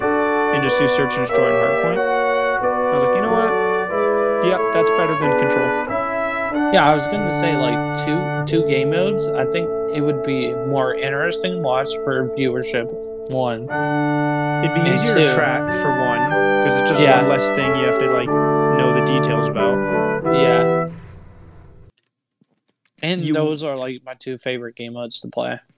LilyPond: <<
  \new Staff \with { instrumentName = "trumpet" } { \time 4/4 \tempo 4 = 92 d''2 e''4 fis''4 | d''2. cis''4 | b'4 e''4 fis''2~ | fis''4 e''2.~ |
e''1~ | e''4 fis''2. | a''4 g''4 e''2 | d''2 b'4 e''4 | }
  \new Staff \with { instrumentName = "horn" } { \time 4/4 a'4 b'4 cis''8. d''16 cis''4 | b'4 a'4 b'4 a'4 | gis'4 a'2.~ | a'1~ |
a'1~ | a'1~ | a'4 b'2 a'8 g'8 | fis'2 d'4 g'4 | }
  \new Staff \with { instrumentName = "trombone" } { \time 4/4 fis'2 g'4 fis'4~ | fis'2 e'2 | d'4 e'4 d'2~ | d'4 cis'2.~ |
cis'1~ | cis'4 d'2.~ | d'2. cis'4 | a2 g8 a8 b4 | }
  \new Staff \with { instrumentName = "tuba" } { \time 4/4 d'4 b4 ais2 | b4 fis4 gis4 a4 | b4 cis'4 d'4 d4~ | d4 a2.~ |
a1~ | a4 d2. | fis4 g2 a4 | d2 g8 fis8 e4 | }
>>